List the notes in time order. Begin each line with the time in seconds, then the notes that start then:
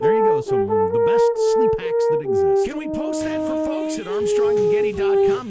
0.01 A4
0.46 G4
0.68 A4
0.90 A#4
1.35 A4
1.81 A#4
2.24 G4
2.69 D#4
4.05 G#4
4.94 G4